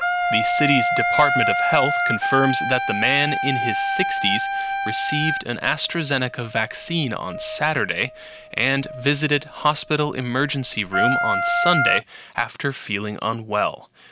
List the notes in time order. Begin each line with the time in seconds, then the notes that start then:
0.00 F5
2.20 G5
5.45 D#5
10.91 F5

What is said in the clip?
The city's Department of Health confirms that the man in his 60s received an AstraZeneca vaccine on Saturday and visited hospital emergency room on Sunday after feeling unwell.